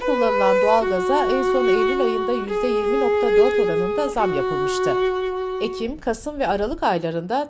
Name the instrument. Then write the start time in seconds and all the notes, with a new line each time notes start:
violin
0.00 B4
0.81 F#4
2.47 G#4
4.19 F#4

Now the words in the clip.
kullanılan doğalgaza en son Eylül ayında %20.4 oranında zam yapılmıştı. Ekim, Kasım ve Aralık aylarında